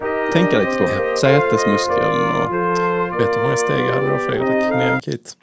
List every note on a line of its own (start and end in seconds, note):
0.00 0.30 D#4
0.00 1.23 G4
0.00 0.62 A#4
0.00 1.24 D#5
0.31 0.62 D4
0.62 0.93 C4
0.62 2.16 C5
0.95 1.24 A#3
1.23 1.86 A3
1.23 4.04 F4
1.23 1.55 F5
1.56 1.87 D#5
1.88 2.48 A#3
1.88 2.51 D5
2.16 2.47 A#4
2.48 3.11 F3
2.48 3.10 A4
2.48 3.11 C5
3.10 3.73 A#3
3.10 3.73 A#4
3.10 4.36 D5
3.73 4.39 B3
3.73 4.66 G4
4.06 4.37 G4
4.38 5.00 C4
4.38 5.00 D#4
4.38 4.70 D#5
4.66 4.97 A4
4.66 5.00 F5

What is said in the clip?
tänka lite på. Ja. Sätesmuskeln och Vet du hur många steg jag hade då Fredrik när jag gick hit?